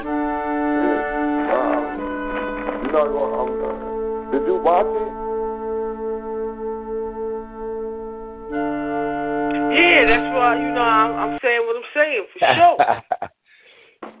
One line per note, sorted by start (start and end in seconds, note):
0.00 1.94 D4
0.00 1.97 A4
0.00 1.96 F#5
0.06 2.94 D4
1.96 2.93 G#3
1.96 2.94 B4
1.96 8.49 E5
2.93 8.48 A3
2.93 8.49 C#4
2.93 11.38 A4
8.48 11.38 D3
8.48 11.38 D4
8.48 11.38 F5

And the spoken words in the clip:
Yeah. Uh, you're not going. Um, uh, did you watch it? Yeah, that's why, you know, I'm, I'm saying what I'm saying, for sure.